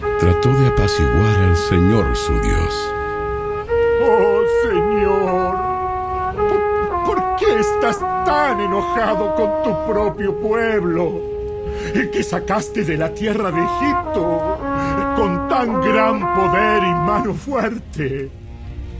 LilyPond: \new Staff \with { instrumentName = "trombone" } { \time 4/4 \tempo 4 = 111 gis'1~ | gis'2~ gis'8. ais'4~ ais'16~ | ais'8. gis'4 fis'2 gis'16~ | gis'8. f'8 fis'8 gis'4 fis'4 f'16~ |
f'8. dis'2 gis'4~ gis'16~ | gis'1~ | gis'4 f'4 dis'4 cis'4~ | cis'4 c'4 f'2 | }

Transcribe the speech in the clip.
trató de apaciguar al Señor su Dios. Oh Señor, ¿por, qué estás tan enojado con tu propio pueblo? El que sacaste de la tierra de Egipto con tan gran poder y mano fuerte.